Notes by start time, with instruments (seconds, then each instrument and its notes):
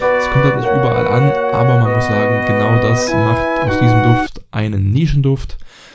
0.00 tuba B3, trombone F#4, horn B4, trumpet D5
0.61 tuba A#3, horn C#5, trumpet F#5
0.92 horn B4
1.20 horn C#5
1.82 tuba B3, horn B4, trumpet D#5
3.07 trombone E4, tuba E4, trumpet G#5
3.67 tuba D#4, trombone F#4, trumpet F#5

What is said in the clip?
Es kommt halt nicht überall an, aber man muss sagen, genau das macht aus diesem Duft einen Nischenduft.